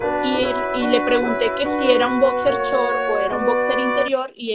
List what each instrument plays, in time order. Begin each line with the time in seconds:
0.00 tuba B3, trombone D4, horn F#4, trumpet B4
0.41 tuba C#4, trombone E4
0.80 tuba D4, trombone F#4
1.23 tuba C#4, trombone E4
1.62 tuba D4, trombone F#4, horn B4
2.04 tuba B3
2.46 tuba A#3, trumpet C#5, horn C#5
3.29 tuba B3, horn B4, trumpet D5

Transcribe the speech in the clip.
y, le pregunté que si era un boxer short o era un boxer interior y